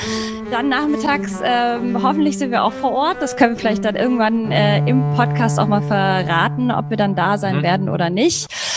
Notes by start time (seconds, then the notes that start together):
0.00 A3
0.44 G#3
0.87 A3
1.10 G3
1.31 F#3
1.78 G3
2.66 C4
3.13 B3
3.59 G3
4.00 A3
4.44 D3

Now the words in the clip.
Dann nachmittags, ähm, hoffentlich sind wir auch vor Ort. Das können wir vielleicht dann irgendwann äh, im Podcast auch mal verraten, ob wir dann da sein mhm. werden oder nicht.